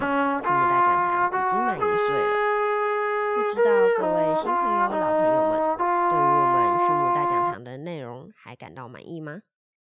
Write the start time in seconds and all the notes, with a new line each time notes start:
0.00 C#4
0.44 F4
1.32 F#4
1.80 G#4
3.56 A#4
4.00 D#4
4.46 F4
4.91 D#4
5.78 F4